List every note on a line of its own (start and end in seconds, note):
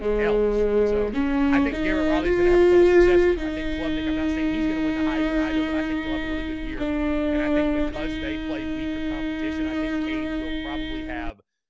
0.00 1.13 G#3
1.14 1.70 C#4
1.72 2.24 D#4
2.24 3.37 F4
3.37 6.76 D#4
6.78 7.91 D4
7.92 11.30 D#4